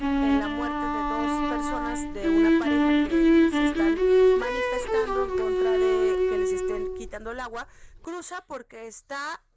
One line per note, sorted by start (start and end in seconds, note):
0.00 0.43 C#4
0.43 2.19 D4
2.23 2.63 E4
2.63 3.07 D4
3.10 3.52 E4
3.52 3.74 D4
3.75 3.96 E4
3.96 4.40 F#4
4.40 4.84 B4
4.87 5.06 A4
5.06 5.28 G4
5.28 7.04 F#4